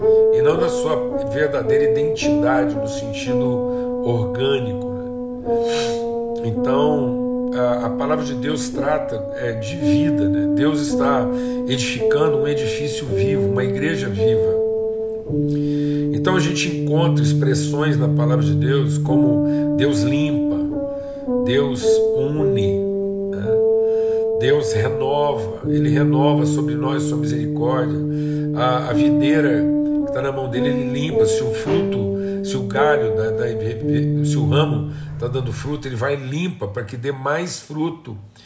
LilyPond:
\new Staff \with { instrumentName = "tuba" } { \time 4/4 \tempo 4 = 55 a8 b8 cis'8 a8 d'8 cis'8 b4~ | b4 ais4 b2 | cis'4 d'4 b4 a4 | g4 a4 d2~ |
d4. d'4. cis'8 b8 | a8 g4 a2 d8~ | d2~ d8 d'4 cis'8 | b8 a8 g4 a4 d4 | }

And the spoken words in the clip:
e não da sua verdadeira identidade no sentido orgânico. Né? Então, a, a, palavra de Deus trata é, de vida. Né? Deus está edificando um edifício vivo, uma igreja viva. Então a gente encontra expressões na palavra de Deus como Deus limpa, Deus une, né? Deus renova, Ele renova sobre nós sua misericórdia. A, a videira que está na mão dele, Ele limpa. Se o fruto, se o galho, da, da, se o ramo está dando fruto, Ele vai limpa para que dê mais fruto